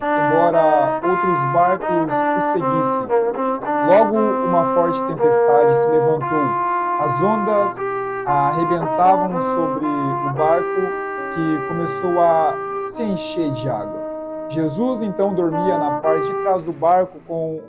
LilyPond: \new Staff \with { instrumentName = "trombone" } { \time 4/4 \tempo 4 = 116 d'4 dis'4 f'4. dis'8 | d'4 c'4 ais8 c'8 d'4 | c'2 ais2 | f'2. g'4 |
f'4 dis'8 d'8 c'4 f'4 | g'1~ | g'4 dis'2.~ | dis'2 d'4 g'4 | }